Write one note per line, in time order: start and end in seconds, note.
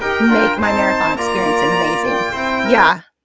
0.00 0.28 D#4
0.00 0.28 G4
0.00 0.57 A#4
0.00 0.58 G5
0.28 0.57 D4
0.28 0.57 F4
0.57 1.15 C4
0.57 1.17 D#4
0.57 1.15 C5
0.57 1.17 A5
1.15 2.32 A#3
1.15 2.33 F4
1.15 2.32 D5
1.15 2.04 A#5
2.04 2.89 G5
2.32 2.89 C4
2.32 2.89 E4
2.32 2.61 C5
2.64 2.89 A#4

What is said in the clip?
make my marathon experience amazing. Yeah.